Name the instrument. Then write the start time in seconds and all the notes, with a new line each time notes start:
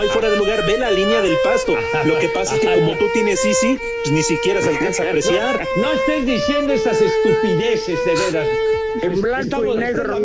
violin
0.00 C5
0.21 D5
0.41 D#5
0.85 D5
1.26 C5
1.64 A#4
2.49 A4
2.92 A#4
3.33 C5
3.77 A#4
5.21 C5
5.40 C#5
5.62 C5
6.27 D5
6.68 A4
7.90 B4
8.32 A4